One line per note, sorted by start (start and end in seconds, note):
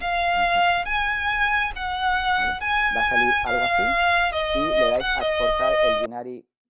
0.00 0.85 F5
0.85 1.72 G#5
1.75 2.60 F#5
2.60 3.46 G#5
3.46 4.32 F5
4.32 4.97 D#5
5.00 5.20 F#5
5.20 6.06 D#5